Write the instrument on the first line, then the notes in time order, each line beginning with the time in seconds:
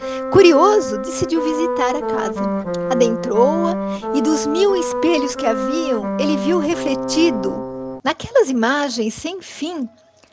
bassoon
0.00 C4
1.33 B3
1.99 A3
2.35 G3
2.64 F3
3.33 G3
4.00 A3
4.66 B3
5.35 C4
6.00 G3
6.69 C3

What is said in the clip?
curioso, decidiu visitar a casa. Adentrou-a e dos mil espelhos que haviam, ele viu refletido naquelas imagens sem fim